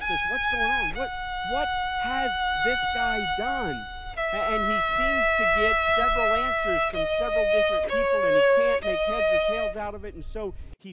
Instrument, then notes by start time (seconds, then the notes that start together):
violin
0.00 G#5
0.95 F#5
4.16 E5
6.93 D#5
7.89 C#5
8.82 D#5